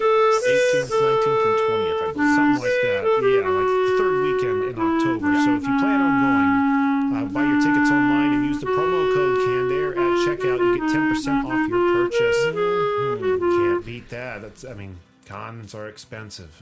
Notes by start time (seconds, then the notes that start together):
0.00 A4
0.41 B4
0.89 A4
2.15 D4
2.61 B4
3.02 A4
3.21 G4
3.42 F#4
4.76 E4
5.18 D4
5.59 C#4
7.31 D4
8.62 F#4
9.93 F4
10.37 F#4
10.56 F4
10.77 D#4
11.21 C#4
11.47 D#4
11.69 F4
12.10 A#4
12.53 G#4
13.19 F#4
13.37 F4